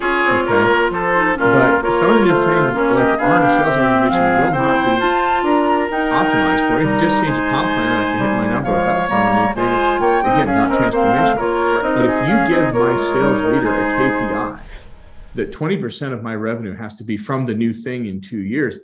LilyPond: <<
  \new Staff \with { instrumentName = "flute" } { \time 4/4 \tempo 4 = 132 cis''2 c''4 ais'4 | cis''4 c''4 cis''8 dis''8 f''4 | e''4 f''4 g''4 a''4 | ais''4 g''2 ais''4 |
gis''2. f''4 | ais''4 gis''4 g''4 f''8 dis''8 | f''4 cis''4 dis''4 f''8 dis''8 | cis''2 c''2 | }
  \new Staff \with { instrumentName = "oboe" } { \time 4/4 gis'4 ais'4 a'4 f'4 | ais'4 f'4. g'8 gis'8 g'8~ | g'4 gis'4 c''2 | ais'1 |
c''2. cis''4~ | cis''4 c''4 cis''8 dis''8 gis'8 ais'8 | c''4 ais'4. gis'4. | ais'2 gis'2 | }
  \new Staff \with { instrumentName = "clarinet" } { \time 4/4 f'2~ f'8 dis'8 cis'4 | f'2 cis'4 d'4 | c'2 e'4 f'4~ | f'4 dis'2.~ |
dis'2. gis4 | ais4 f'4. dis'8 cis'4 | c'4 f'4 dis'4 cis'8 dis'8 | f'4 dis'2. | }
  \new Staff \with { instrumentName = "bassoon" } { \time 4/4 cis'8 c'8 ais4 f4 ais,4 | ais4 a4 ais4 b4 | c'4 f4 c'4 f'4 | d'4 dis'2 g4 |
gis2 g4 f4 | g4 gis4 ais8 c'8 cis'8 c'8 | ais8 a8 ais4 c'4 cis'8 c'8 | ais8 gis8 g8 dis8 gis2 | }
>>